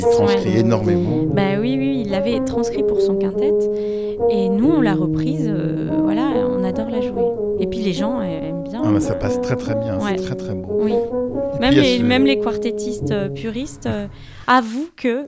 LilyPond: \new Staff \with { instrumentName = "tuba" } { \time 4/4 \tempo 4 = 143 ais4 fis4 f8 dis8 cis4~ | cis4 cis'8 c'8 ais8 gis8 g4 | gis2 ais4 dis4~ | dis2 dis'4 b4 |
cis'8 b8 ais8 gis8 fis4 cis'4~ | cis'4 dis'8 cis'8 b4 cis'4 | fis4. gis8 ais8 b8 cis'4 | fis4 gis2 cis4 | }